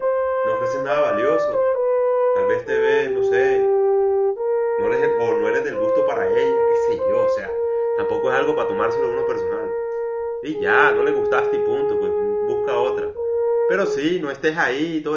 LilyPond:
\new Staff \with { instrumentName = "horn" } { \time 4/4 \tempo 4 = 137 c''2 d''4. c''8 | b'2 a'4 g'4~ | g'2 ais'2~ | ais'4 c''4 ais'2 |
c''4 ais'2.~ | ais'1 | gis'1~ | gis'2 ais'4. gis'8 | }